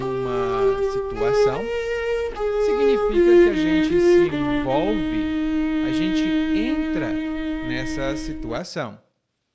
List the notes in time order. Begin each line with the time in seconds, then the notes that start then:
0.00 G4
1.16 G#4
1.54 A#4
2.36 G#4
3.13 F4
3.51 D#4
3.90 F4
4.31 D4
4.68 D#4